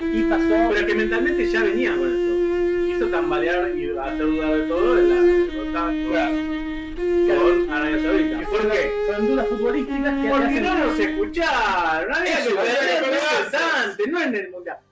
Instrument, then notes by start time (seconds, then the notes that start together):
viola
0.00 E4
0.74 F4
4.04 D#4
4.76 F4
5.48 D#4
6.97 F4
7.68 D#4
8.43 G#4
9.86 C#4
10.61 D#4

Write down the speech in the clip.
Y pasó, Pero que mentalmente ya venía con eso. Hizo tambalear y hacer dudar de todo en la derrota con, con Arabia Saudita. ¿Por fueron, qué? dudas futbolísticas que Porque hacen- no nos escucharon. No había Eso, que antes, no en el mundial.